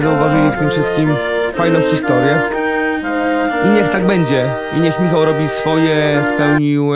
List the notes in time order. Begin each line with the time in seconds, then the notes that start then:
0.00 A3 C4 C5 F5
0.29 G3 A#4
0.54 F3 F4 A4
0.81 D#5
1.03 A#3 A#4 D5
1.53 C4 D#4 A4 C5
2.00 D4 F4 A#4 F5
2.49 D#4 G5
3.02 G#3 C5 F5
3.49 A#3 D4 A#4
4.00 D#3 G4 D#5
5.63 D#4
6.11 D4 F4 F5
6.37 G5